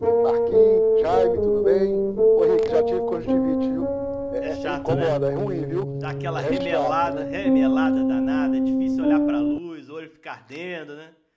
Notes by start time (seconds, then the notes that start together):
0.01 A#3
0.52 A3
1.12 A#3
1.35 G#3
1.61 G3
2.16 A3
2.68 A#3
3.26 C4
3.79 C#4
4.89 C#3
6.49 C#4
7.43 C4
9.02 D4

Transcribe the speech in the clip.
Marquinhos, Jaime, tudo bem? Ô, Henrique, já tive conjuntivite, viu? É, é, é chato, incomoda, né? é ruim, viu? Dá aquela é remelada, chato, né? remelada danada, é difícil olhar pra luz, o olho ficar ardendo, né?